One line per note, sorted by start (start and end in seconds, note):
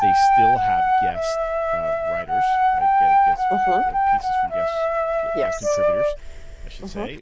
0.00 0.55 G5
0.55 1.11 F#5
1.13 2.25 E5
2.26 2.79 F#5
2.79 3.35 G5
3.36 3.92 F#5
3.92 4.20 G5
4.21 4.49 F#5
4.49 5.61 E5
5.62 6.18 D5